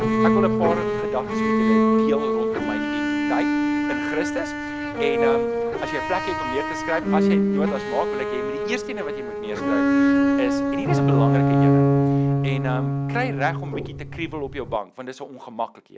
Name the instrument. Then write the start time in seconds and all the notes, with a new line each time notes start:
double bass
0.00 A3
0.66 G#3
1.29 A3
2.58 D4
4.94 A#3
5.75 D#4
7.02 G3
7.66 G#3
9.59 C#4
10.86 C#3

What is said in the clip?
Ek wil 'n paar gedagtes met julle deel rondom my identiteit in Christus. En um, as jy 'n plek het om neer te skryf, as jy notas maak, wil ek hê met die eerste ene wat jy moet neerskryf is en hier is 'n belangrike ene. En um, kry reg om bietjie te kriewel op jou bank want dis 'n ongemaklike